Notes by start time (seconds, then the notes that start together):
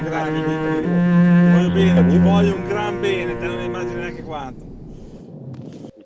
0.00 D#3
0.84 F3
1.67 F2
2.54 A#2